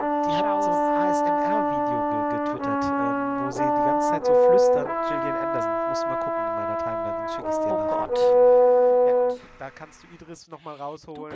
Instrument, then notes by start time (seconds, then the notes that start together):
trombone
0.00 D4
2.58 C#4
3.57 D4
4.20 B3
4.86 E4
7.43 D#4
8.07 B3